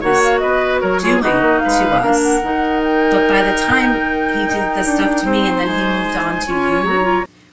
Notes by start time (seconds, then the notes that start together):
0.00 A#3 F#4 C#5 F#5
0.23 F5
0.38 B3 B4 D#5
0.80 F#3 A#4 C#5
1.01 F4 G#4
1.20 B3 D#4 F#4 D#5
1.40 A#3
1.58 B4 F5
1.65 G#3
2.01 A#3 D4 A#4
2.22 F#5
2.43 D#3 D#4
2.83 G5
4.46 D#4
4.85 D4
5.24 C4 C5
5.64 G#3 G#5
6.46 C#4 F4 C#5
6.83 F#3 F#4 A#5
7.03 F4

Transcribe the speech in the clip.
was doing to us. But by the time he did the stuff to me and then he moved on to you,